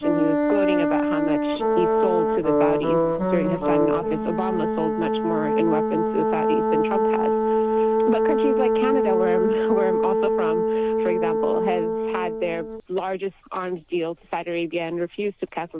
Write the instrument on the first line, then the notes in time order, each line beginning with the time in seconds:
bassoon
0.01 D4
1.59 A3
2.42 D3
2.80 E3
3.18 F#3
3.59 D3
4.00 A3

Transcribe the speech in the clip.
And he was gloating about how much he sold to the Saudis during his time in office. Obama sold much more in weapons to the Saudis than Trump has. But countries like Canada, where I'm, where I'm also from, for example, has had their largest arms deal to Saudi Arabia and refused to cancel